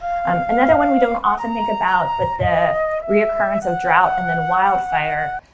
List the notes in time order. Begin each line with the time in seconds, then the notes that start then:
0.00 F5
1.22 F#5
1.37 A#5
2.40 D#5
3.01 E5
3.60 F#5